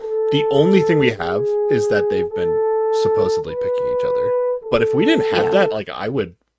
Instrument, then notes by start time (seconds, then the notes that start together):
horn
0.00 A4
1.17 G#4
2.30 A4
3.46 B4
4.62 A4